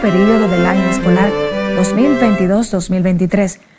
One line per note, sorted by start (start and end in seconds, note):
0.00 0.28 C4
0.00 0.50 G4
0.00 1.50 C5
0.00 0.48 E5
0.29 0.53 A#3
0.48 0.74 A3
0.48 1.03 C4
0.48 0.73 F5
0.74 0.98 G3
0.74 0.99 E5
1.00 1.25 F3
1.00 1.52 A4
1.00 2.02 D5
1.29 1.51 D3
1.50 2.00 G3
1.50 2.51 G4
1.50 1.98 B4
1.98 2.51 C3
1.98 2.47 C5
1.98 2.52 E5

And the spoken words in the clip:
periodo del año escolar 2022-2023.